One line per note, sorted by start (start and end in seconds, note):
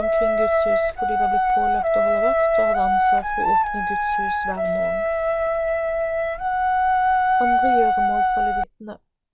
0.00 0.91 E5
0.95 1.83 F#5
1.83 2.74 E5
2.74 3.19 F#5
3.22 3.43 G#5
3.43 3.63 A5
3.63 4.54 G#5
4.56 6.38 E5
6.38 8.64 F#5